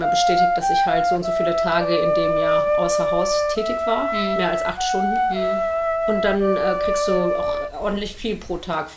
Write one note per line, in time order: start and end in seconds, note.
0.00 0.59 F5
0.60 0.87 G5
0.87 1.17 F5
1.21 1.78 E5
1.78 3.55 D5
3.55 4.74 E5
4.74 5.33 F#5
5.33 6.37 E5
6.39 7.73 D5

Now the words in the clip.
er bestätigt, dass ich halt so und so viele Tage in dem Jahr außer Haus tätig war, mehr als acht Stunden. Und dann äh, kriegst du auch ordentlich viel pro Tag